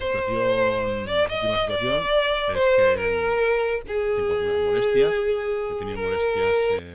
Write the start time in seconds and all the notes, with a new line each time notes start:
0.00 C5
1.06 D5
1.28 D#5
1.69 D5
2.54 C5
2.96 A#4
3.87 G#4
5.95 A#4